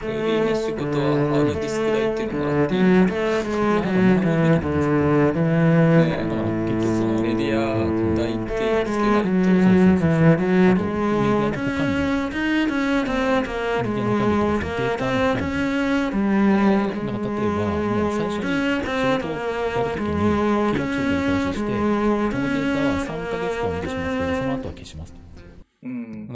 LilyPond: \new Staff \with { instrumentName = "cello" } { \time 4/4 \tempo 4 = 78 a4 d4 a4 d8 fis8 | a8 gis8 fis8 e8 d4 e4 | a,2. a8 gis8 | fis4 e8 fis8 gis4 cis'4 |
dis'8 cis'8 c'8 ais8 gis4 ais8 c'8 | cis'4 g4 gis2 | cis'8 c'8 ais4 gis4 cis'4 | gis4 cis'4 ais4 c'4 | }